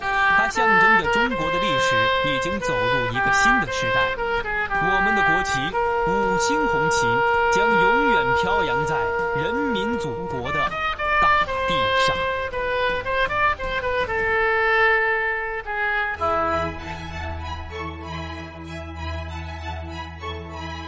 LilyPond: \new Staff \with { instrumentName = "oboe" } { \time 4/4 \tempo 4 = 115 g'4 a'4 ais'8 c''4.~ | c''4 b'4 g'4 c''4 | ais'8 gis'8 g'2 ais'4~ | ais'1~ |
ais'1 | d''8 dis''8 d''4 c''2 | b'4 c''8 d''8 c''8 b'8 a'4~ | a'2 gis'4 e'4 | }